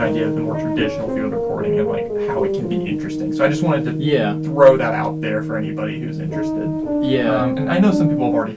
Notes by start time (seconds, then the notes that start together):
0.00 D#3
0.53 D#4
0.80 C#4
1.07 C4
1.31 A#3
1.59 G#3
1.85 A#3
2.08 G#3
2.36 G3
2.63 F3
2.86 D#3
6.31 D#4
6.85 D4
7.38 C4
7.89 D4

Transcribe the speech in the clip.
idea of the more traditional field recording and like how it can be interesting. So i just wanted to yeah. throw that out there for anybody who's interested. Yeah. um, and i know some people have already